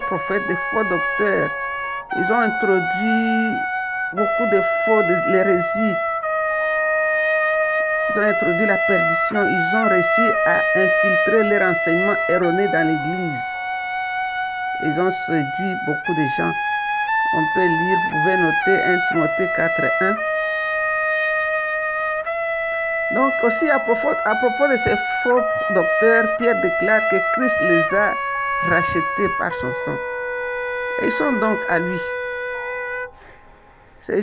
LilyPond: \new Staff \with { instrumentName = "trumpet" } { \time 4/4 \tempo 4 = 58 cis''2 fis''2 | e''2 dis''2 | e''4 fis''8 e''8 dis''4 e''4 | fis''2.~ fis''8 gis''8~ |
gis''8 a''4 gis''8 fis''8 e''4 dis''8~ | dis''4. e''2 fis''8~ | fis''8 dis''4 e''4 dis''8 cis''4~ | cis''8 b'2.~ b'8 | }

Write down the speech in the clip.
prophètes, des faux docteurs. Ils ont introduit beaucoup de faux, de l'hérésie. Ils ont introduit la perdition. Ils ont réussi à infiltrer les renseignements erronés dans l'Église. Ils ont séduit beaucoup de gens. On peut lire, vous pouvez noter 1 Timothée 4, 1. Donc aussi à propos, à propos de ces faux docteurs, Pierre déclare que Christ les a rachetés par son sang. Et ils sont donc à lui. Ces